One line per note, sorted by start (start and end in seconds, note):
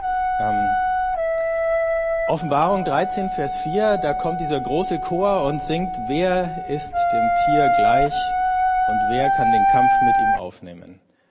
0.00 1.15 F#5
1.15 2.31 E5
2.31 6.92 F#5
6.92 8.08 F5
8.09 9.22 F#5
9.22 10.37 G5